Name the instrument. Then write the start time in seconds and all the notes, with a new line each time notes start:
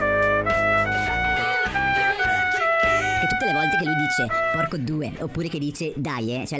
trumpet
0.00 D5
0.45 E5
0.85 F#5
1.73 G5
2.17 F#5
2.59 E5
3.00 F#5
3.40 G5
3.85 F#5
4.29 E5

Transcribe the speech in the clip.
E tutte le volte che lui dice porco due, oppure che dice dai, eh, cioè